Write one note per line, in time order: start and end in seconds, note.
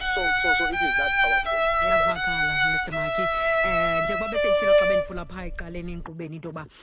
0.00 0.72 F#5
0.72 1.44 G5
1.45 2.15 E5
2.15 2.87 F#5
2.91 4.33 E5
4.33 5.06 D5